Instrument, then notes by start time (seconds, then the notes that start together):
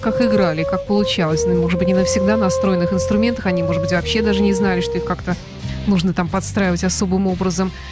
horn
0.00 C5
0.55 C#5
0.86 C5
1.16 A#4
1.72 C5
3.44 C#5
4.02 A#4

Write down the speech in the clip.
как играли, как получалось. Ну, может быть, не навсегда на стройных инструментах, они, может быть, вообще даже не знали, что их как-то нужно там подстраивать особым образом.